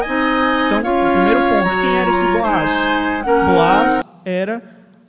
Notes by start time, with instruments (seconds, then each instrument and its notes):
0.00 clarinet D#4, oboe D#5, flute G#5
0.07 bassoon C4
0.82 bassoon C#4, clarinet F4, oboe C#5, flute F5
1.63 bassoon F#3, clarinet F#4, flute A#5
2.02 clarinet F4
2.42 bassoon G#3, clarinet D#4, oboe C5, flute G#5
3.21 bassoon A#3, clarinet C#4, oboe A#4, flute F#5
3.64 bassoon C4, clarinet D#4